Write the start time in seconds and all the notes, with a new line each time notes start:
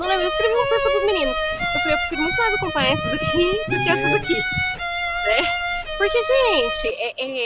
0.03 D#5
0.54 C#5
1.07 D#5
1.59 F5
2.12 F#5
2.64 D#5
3.69 G#5
4.23 F#5
4.78 F5
5.85 D#5